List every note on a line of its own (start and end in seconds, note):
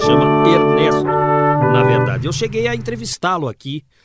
0.00 1.58 D3
0.00 1.04 A3
0.00 1.58 F#4
0.00 1.04 D5
1.06 2.10 D4
1.06 1.59 A4
1.58 2.11 B2
1.58 2.10 G4
1.58 2.13 B4